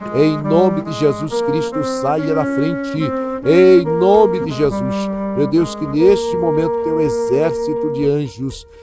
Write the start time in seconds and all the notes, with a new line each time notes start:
0.00 G#3
0.43 G3
0.84 G#3
1.30 A#3
1.71 C4
2.16 C#4
2.99 C4
3.42 C#4
3.83 A#3
4.48 G#3
4.69 G3
5.54 G#3
5.97 A#3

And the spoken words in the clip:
em nome de Jesus Cristo, saia da frente, em nome de Jesus. Meu Deus, que neste momento teu exército de anjos